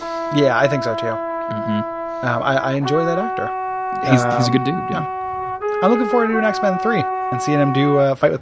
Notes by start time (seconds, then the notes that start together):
0.00 E4
2.84 F#4
5.60 G#4
6.32 F#4